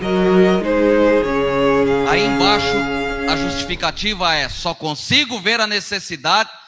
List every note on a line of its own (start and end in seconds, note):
0.00 0.59 F#3
0.00 0.61 F#4
0.00 0.63 A#4
0.00 0.63 D#5
0.59 1.21 G#3
0.59 1.23 D#4
0.59 3.72 G#4
0.59 1.23 C5
1.23 3.09 C#3
1.23 3.73 C#4
1.23 1.85 C#5
1.87 3.72 F5
3.09 3.71 C#4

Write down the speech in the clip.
Aí embaixo a justificativa é: só consigo ver a necessidade,